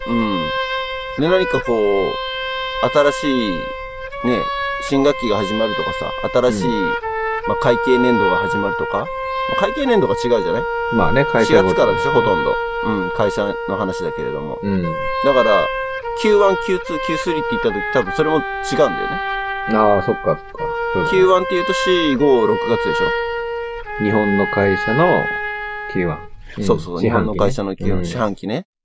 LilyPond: \new Staff \with { instrumentName = "oboe" } { \time 4/4 \tempo 4 = 73 c''4. b'8 c''2~ | c''4 cis''4 c''2 | ais'8 a'8 ais'2 c''4 | ais'1~ |
ais'2 c''4. ais'8~ | ais'8 c''8 ais'8 gis'8 g'2~ | g'4 ais'4 c''4 ais'4~ | ais'4 gis'2. | }